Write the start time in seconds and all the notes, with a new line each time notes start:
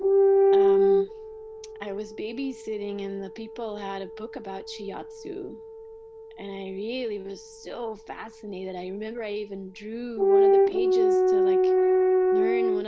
0.00 G4
1.07 A4
10.17 G4
10.73 F#4